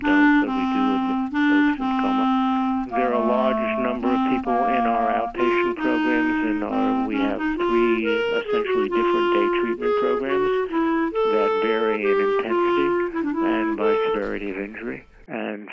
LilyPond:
\new Staff \with { instrumentName = "clarinet" } { \time 4/4 \tempo 4 = 135 d'4 c'2 d'4 | c'2~ c'8 ais8 a4~ | a4 c'4 ais2 | f'4 dis'2 c'4 |
cis'8 dis'8 f'4 ais'4 gis'8 fis'8 | f'2 gis'4 fis'4 | e'4 a'2 g'4 | f'4. e'16 d'16 e'4 a'4 | }